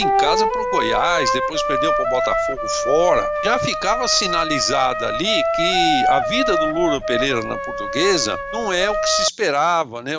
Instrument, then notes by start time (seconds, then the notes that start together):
flute
0.00 G4
0.24 A4
0.49 B4
1.00 C5
1.53 D5
2.04 E5
2.56 D5
3.69 D#5
5.23 E5
5.71 F#5
6.21 D#5
6.72 E5
7.01 D#5
7.27 C#5
8.78 D#5